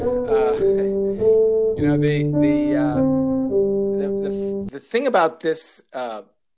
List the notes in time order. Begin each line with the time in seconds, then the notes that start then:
0.00 B3
0.27 A3
0.59 G3
1.18 A3
1.78 D3
2.32 D4
2.94 C4
3.49 G3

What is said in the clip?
uh, you know, the, the, uh, the, the, the thing about this uh,